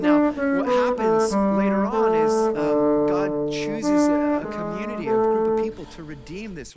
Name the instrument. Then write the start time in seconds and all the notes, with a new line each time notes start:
bassoon
0.00 D4
0.36 C#4
0.63 B3
0.97 A3
1.29 G3
1.90 A3
2.53 D3
3.81 D4
4.42 G#3
5.04 A3